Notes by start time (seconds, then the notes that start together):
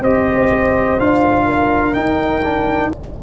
0.00 C4 G4 C5 D#5
0.98 D4 F4 F5
1.45 A#4
1.93 D#4 G5
2.43 D4